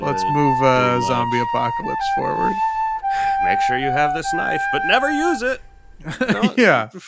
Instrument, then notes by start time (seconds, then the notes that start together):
flute
0.00 A5
0.81 A#5
1.82 A5
2.00 G5
2.20 A5
3.01 G5
3.79 F#5
4.22 G5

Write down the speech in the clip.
let's it. move uh, zombie apocalypse forward. Make sure you have this knife, but never use it. Don't- yeah.